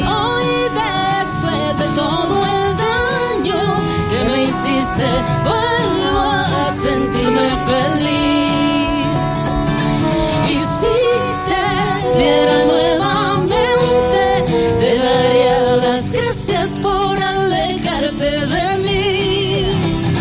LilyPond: \new Staff \with { instrumentName = "trombone" } { \time 4/4 \tempo 4 = 120 fis'1~ | fis'2. gis'4~ | gis'4 fis'4 e'2 | cis'4 fis'8 g'4 a'8 fis'4 |
e'1 | dis'4 e'4 fis'2 | b2 cis'4 b4~ | b4 ais4 b2 | }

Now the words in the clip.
Todo el daño que me hiciste, vuelvo a sentirme feliz. Y si te viera nuevamente, te daría las gracias por alejarte de mí.